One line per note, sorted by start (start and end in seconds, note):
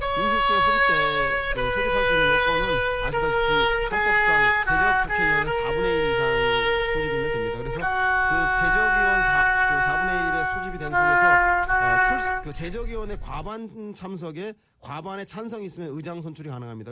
0.00 1.55 C#5
1.55 3.11 B4
3.12 3.90 A#4
3.91 4.66 G#4
4.66 5.05 F#4
5.08 5.45 G#4
5.45 7.79 A#4
7.80 10.90 F#4
10.90 11.66 F4
11.66 12.44 F#4